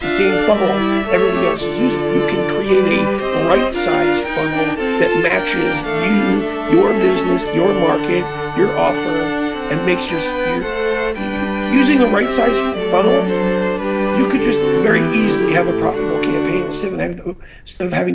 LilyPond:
<<
  \new Staff \with { instrumentName = "violin" } { \time 4/4 \tempo 4 = 113 f''4 e''2 d''4~ | d''2 dis''4 f''4 | g''4 a''4 g''4 f''4 | e''2 d''4 fis''4~ |
fis''2. g''4 | fis''4 g''2 e''4 | d''4 c''4 b'4 a'4 | g'2 fis'2 | }
  \new Staff \with { instrumentName = "violin" } { \time 4/4 e''8 d''4. cis''4 a'4~ | a'4 b'4 c''4 ais'4~ | ais'4 a'4 ais'4 a'4~ | a'1~ |
a'2. b'4 | c''4 b'2 g'4 | a'2 g'4. fis'8 | e'2 d'2 | }
  \new Staff \with { instrumentName = "viola" } { \time 4/4 f'8 a'8 ais'8 e'8 a'8 g'8 f'4~ | f'4 g'2 f'4 | dis'8 d'8 c'8 f'8 d'2~ | d'4 cis'4 d'2~ |
d'1 | a'4 d'2 c'4 | a4 d'2~ d'8 c'8 | b4 a2. | }
  \new Staff \with { instrumentName = "cello" } { \time 4/4 d'4 g4 a4 d4~ | d4 g4 c'4 d'4 | dis'4 f'4 ais4 a8 g8 | a2 d2~ |
d4 d'4 c'4 b4 | a4 g2 c'4 | fis2 g4 d4 | e8 d8 cis8 a,8 d2 | }
>>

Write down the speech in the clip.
the same funnel everybody else is using. You can create a right size funnel that matches you your business your market your offer and makes your your using the right size funnel you could just very easily have a profitable campaign instead of having to, instead of having